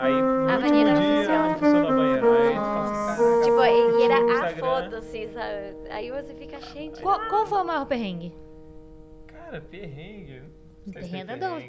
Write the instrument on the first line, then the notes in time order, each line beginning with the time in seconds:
bassoon
0.00 C4
0.62 D4
1.25 D#4
1.60 D4
1.86 C4
2.20 A#3
2.54 G#3
3.16 A#3
4.40 D#3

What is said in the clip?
Aí no A último banheira não dia funciona. não funcionou a banheira. Aí tu fala assim, Nossa. caraca, Tipo, a foto e, que e era a foto, assim, sabe? Aí você fica, gente. Qual, qual foi o maior perrengue? Cara, perrengue. não sei se Perrengue é dá uns perrengue.